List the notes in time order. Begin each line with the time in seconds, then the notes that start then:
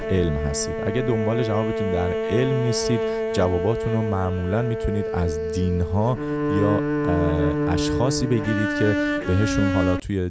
0.00 A3
6.15 D3
8.44 D4
9.24 C#4